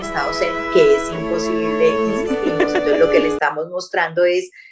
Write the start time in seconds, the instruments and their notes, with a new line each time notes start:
0.00 double bass G#3, cello E4, viola B4, violin E5
1.12 double bass A3, violin C#5
1.19 viola A4
2.26 double bass B3, cello D4, violin D5
2.85 viola G#4